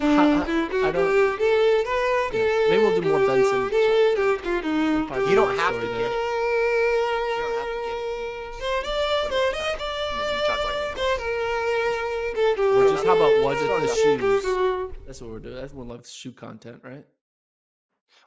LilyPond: \new Staff \with { instrumentName = "violin" } { \time 4/4 \tempo 4 = 129 d'4 e'8 fis'8 g'4 a'4 | b'4 a'4. g'4. | a'4 g'8 f'8 dis'4 g'4 | ais'1~ |
ais'2~ ais'8 c''8 d''4 | c''8 dis''8 d''2~ d''8 c''8 | ais'2~ ais'8 a'8 g'4 | a'4 ais'4 a'8 g'8 fis'4 | }